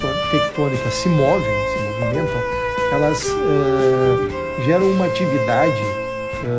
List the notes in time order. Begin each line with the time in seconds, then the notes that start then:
0.00 D5
0.53 C5
2.13 B4
3.22 G4
4.31 C5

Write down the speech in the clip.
tectônicas se movem, se movimentam, elas é, geram uma atividade